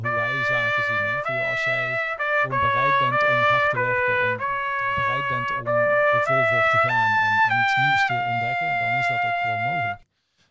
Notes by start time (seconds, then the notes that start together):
0.04 D5
1.24 E5
2.18 D5
2.50 C#5
3.11 D5
3.75 B4
4.39 C#5
5.66 D5
6.26 E5
6.89 A5
7.50 G5
8.09 F5